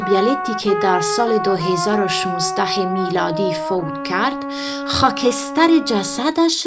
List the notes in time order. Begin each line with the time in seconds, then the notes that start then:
0.00 F#4
0.66 G#4
1.26 F#4
1.58 F4
1.90 F#4
3.14 D#4
3.79 C#4